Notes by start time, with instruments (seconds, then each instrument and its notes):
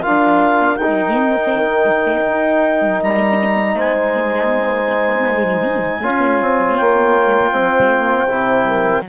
0.00 bassoon D4, trombone F4, horn A#4, clarinet F5
0.76 bassoon D#4, trombone D#4, clarinet G5
1.54 bassoon D#3
2.27 bassoon D#4
3.02 bassoon G3, clarinet A#5
3.75 bassoon G#3, horn C5, clarinet G#5
6.01 bassoon C#4, trombone F4, horn C#5
6.41 bassoon C4
6.77 bassoon A#3, clarinet G5
7.51 bassoon C4, horn C5
8.28 bassoon C3, trombone E4
8.67 horn A#4